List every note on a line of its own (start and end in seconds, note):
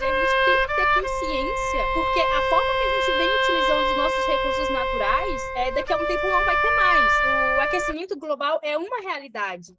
0.00 0.68 C5
0.68 1.02 D5
1.03 5.85 C5
5.87 7.93 D5